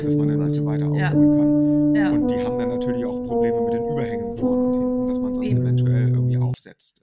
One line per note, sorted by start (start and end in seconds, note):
0.00 1.09 D3
1.12 2.21 D4
2.21 3.28 B3
3.28 4.37 A#3
4.41 5.49 B3
5.49 6.54 B2